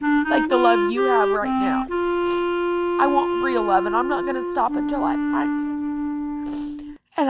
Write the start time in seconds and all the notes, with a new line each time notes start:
0.01 D4
0.23 D#4
0.48 F4
0.93 G4
1.40 C4
1.88 F4
4.65 D4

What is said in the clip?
like the love you have right now. I want real love, and I'm not going to stop until I find it. And